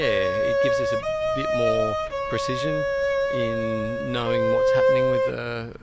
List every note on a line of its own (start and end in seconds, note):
0.00 1.02 C#5
1.02 2.09 D#5
2.10 4.24 C#5
4.25 5.31 C5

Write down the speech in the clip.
it gives us a bit more precision in knowing what's happening with the,